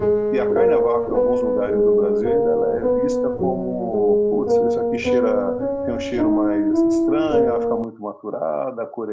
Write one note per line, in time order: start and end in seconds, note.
0.00 0.55 G#3
0.55 1.11 A#3
1.13 1.68 B3
1.68 2.24 G#3
2.24 2.80 A#3
2.81 3.37 B3
3.39 3.92 F#3
3.92 4.46 G#3
4.46 5.02 A#3
5.04 5.59 B3
5.59 6.15 C#4
6.17 6.72 D#4
6.72 7.28 E4
7.31 7.84 A#3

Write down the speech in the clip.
E a carne a vácuo, em alguns lugares do Brasil, ainda ela é vista como, putz, isso aqui cheira, tem um cheiro mais estranho, ela fica muito maturada, a cor